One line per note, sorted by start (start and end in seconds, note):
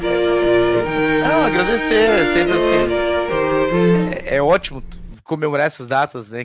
0.00 0.42 A#3
0.00 0.83 F4
0.00 2.47 A#4
0.00 0.85 D5
0.44 0.84 A#2
0.83 1.62 D#3
0.83 2.07 D#4
0.83 2.05 G5
1.62 2.03 D#4
2.05 2.48 D4
2.05 3.29 F4
2.05 2.46 F5
2.46 2.86 A3
2.46 2.88 C5
2.46 2.87 D#5
2.86 3.27 A#3
2.86 3.71 A#4
2.86 3.28 D5
3.28 3.70 D#3
3.28 3.70 G4
3.28 4.11 C5
3.70 4.11 F3
3.70 3.92 F4
3.70 4.12 A4
3.94 4.14 D#4